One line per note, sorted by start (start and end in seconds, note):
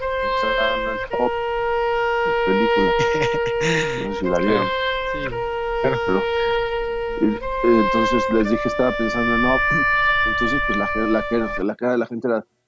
0.00 1.05 C5
1.10 4.23 A#4
4.23 5.29 C5
5.31 7.41 A#4
7.41 8.44 C5
8.44 11.60 D5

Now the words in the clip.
pensando en pop película. No sé si la vieron. Sí. Pero, entonces les dije, estaba pensando en no. Entonces, pues la, la, la cara de la gente era,